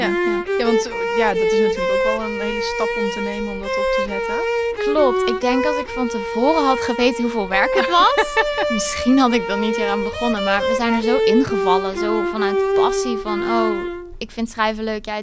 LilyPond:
\new Staff \with { instrumentName = "violin" } { \time 4/4 \tempo 4 = 136 f'4 g'8 a'8 ais'4 a'4 | c''4 ais'2.~ | ais'16 c''4 ais'4. gis'8 fis'8.~ | fis'16 b'4 ais'2~ ais'8.~ |
ais'4 c''4 d''2~ | d''4 ais'2 dis''8 d''8 | c''8 ais'8 a'4 g'4 f'4 | g'2 f'2 | }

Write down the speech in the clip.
Ja. Ja. Ja, want eh, ja, dat is natuurlijk ook wel een hele stap om te nemen om dat op te zetten. Klopt. Ik denk als ik van tevoren had geweten hoeveel werk het was, misschien had ik dan niet eraan begonnen. Maar we zijn er zo ingevallen, zo vanuit passie van, oh, ik vind schrijven leuk, jij